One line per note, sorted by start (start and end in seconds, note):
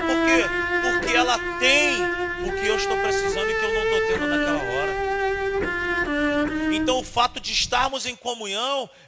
0.00 0.40 E4
0.40 1.02 F4
1.05 1.24 E4
1.24 2.48 F4
2.48 3.32 G4
3.32 4.15 A4
4.18 4.58 D4
4.58 5.62 G4
5.64 6.05 F4
6.05 6.47 D4
6.48 6.90 D#4